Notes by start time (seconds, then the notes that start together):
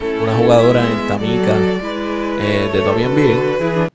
0.00 A3 C#4 E4 A4
0.58 G#3 B3 E5
1.17 F#3 F#4 A4 D5
1.80 G#3 E4 B4
2.40 A3 C#5
2.69 F#4 A4
2.84 G4
2.99 D3 F#4 B4
3.58 E3 E4 G#4
3.73 D4